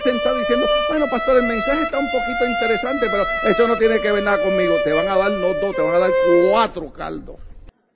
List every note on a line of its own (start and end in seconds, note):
0.00 0.95 D5
0.96 1.91 E5
1.92 2.84 F5
2.84 3.80 E5
3.82 5.72 D5
5.72 6.68 C5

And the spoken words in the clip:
sentado diciendo, bueno, pastor, el mensaje está un poquito interesante, pero eso no tiene que ver nada conmigo. Te van a dar no dos, te van a dar cuatro caldos.